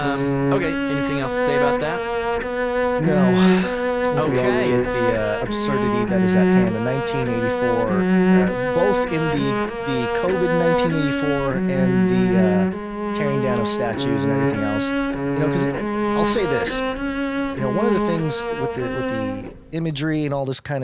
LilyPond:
\new Staff \with { instrumentName = "cello" } { \time 4/4 \tempo 4 = 99 cis4 cis'4 b4 ais4 | b4 fis4 b4 b,4 | b8 ais8 gis4 fis4 ais4 | b4 fis4 b4 ais8 gis8 |
ais4 b4 cis'4 fis4~ | fis4 gis2 cis4 | cis'4 cis4 gis4 ais8 c'8 | cis'4 gis4 ais4 c'4 | }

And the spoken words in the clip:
Um. Okay. Anything else to say about that? No. I think we all Okay. get the uh, absurdity that is at hand. The 1984, uh, both in the the COVID 1984 and the uh, tearing down of statues and everything else. You know, because I'll say this. You know, one of the things with the with the imagery and all this kind